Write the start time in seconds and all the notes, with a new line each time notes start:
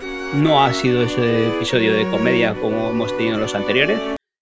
0.00 A#3 C#4 F#4 F#5
0.44 E5
0.84 B3 D4 D5
1.26 E4 G#4
1.66 F#3 F#4 A#4 C#5
2.11 E4
2.50 B2 D4 F#4 B4
3.33 B3 D5
3.77 A3 C#4